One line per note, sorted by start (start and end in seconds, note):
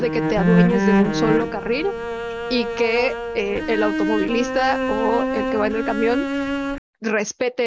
0.00 0.36 D#3
0.36 0.70 F3
0.70 1.05 G3
1.05 1.41 D#3
1.42 3.56 A#3
3.58 4.28 D#4
4.28 5.71 C4
5.71 6.78 C#4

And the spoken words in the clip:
de que te adueñes de un solo carril y que eh, el automovilista o el que va en el camión respete